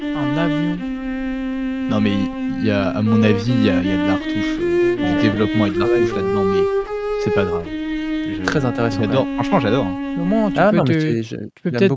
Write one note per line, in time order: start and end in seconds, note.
0.00 0.76 D4
0.78 3.06 C4
3.06 3.43 A#3
3.47 3.83 C4
3.83 4.20 D4
4.20 4.58 D#4
4.59 4.97 F4
4.97 5.34 D4
5.34 5.72 D#4
5.73 6.09 F4
6.09 6.85 G4
6.85 7.61 G#4
7.65 8.39 D#4
8.39 10.67 C#4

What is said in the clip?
Un avion. Non, mais il y a, à mon avis, il y a, il y a de la retouche, euh, Oui, oui, du il y a développement et de la retouche euh. là-dedans, mais c'est pas grave. Je- Très intéressant, quand J'adore. Franchement, j'adore. hein. Mais au moins, tu Ah peux, non, mais te, c'est- je- tu peux j'aime peut-être